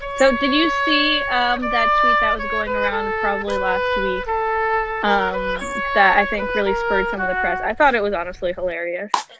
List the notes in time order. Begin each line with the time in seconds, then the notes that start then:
0.00 C#5
1.61 D5
2.38 C#5
2.65 B4
2.91 A4
3.47 B4
4.26 A4
5.05 A#4
5.32 B4
5.60 C#5
6.37 B4
6.65 A#4
7.17 F#4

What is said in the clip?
So, did you see um, that tweet that was going around probably last week um, that I think really spurred some of the press. I thought it was honestly hilarious.